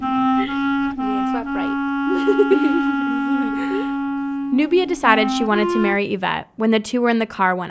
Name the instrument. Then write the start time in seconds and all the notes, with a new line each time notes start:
clarinet
0.01 C4
0.45 C#4
0.95 C4
1.42 C#4
5.00 C4
5.50 F4